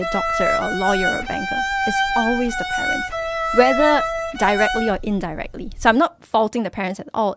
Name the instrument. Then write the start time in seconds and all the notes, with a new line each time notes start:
violin
0.00 E5
0.61 F#5
1.25 G5
2.48 F#5
3.11 E5
4.34 F#5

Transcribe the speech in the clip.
a doctor or a lawyer or a banker? It's always the parents. Whether directly or indirectly. So I'm not faulting the parents at all.